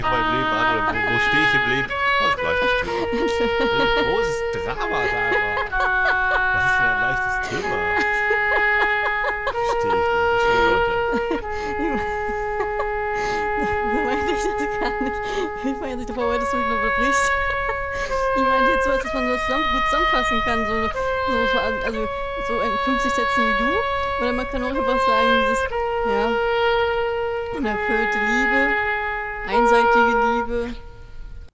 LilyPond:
\new Staff \with { instrumentName = "oboe" } { \time 4/4 \tempo 4 = 63 dis'4 gis'4 cis''8 b'8 ais'4~ | ais'4 gis'4 fis'2 | gis'2 ais'2 | gis'1~ |
gis'4 cis''2 c''4 | dis''2 c''4 cis''4~ | cis''2 c''4 ais'4~ | ais'4 gis'2 ais'4 | }